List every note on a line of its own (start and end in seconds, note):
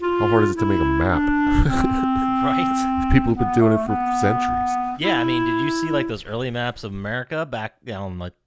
0.00 0.55 F4
0.55 1.09 E4
1.09 1.65 D4
1.66 3.32 C4
3.34 3.59 B3
3.59 3.86 A3
3.86 4.97 B3
5.01 6.12 E4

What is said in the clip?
how hard is it to make a map? right? People have been doing it for centuries. yeah, I mean, did you see like those early maps of America back down like